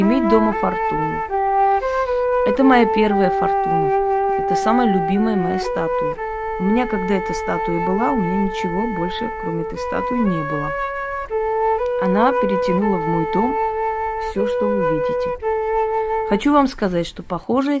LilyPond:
\new Staff \with { instrumentName = "flute" } { \time 4/4 \tempo 4 = 117 e'4 a'4. g'4 c''8 | b'4 a'4 g'2~ | g'2 fis'4 b'4 | a'1~ |
a'2. b'4 | cis''2 a'4 b'4~ | b'4 a'2. | b'2 a'2 | }